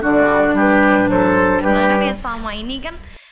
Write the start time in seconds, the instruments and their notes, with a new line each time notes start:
0.00 bassoon D3, clarinet D4, oboe F#4, flute D5
0.53 bassoon G3, oboe G4, flute B4
1.08 bassoon F#3, oboe A4, flute C5
1.61 bassoon G3, oboe G4, flute B4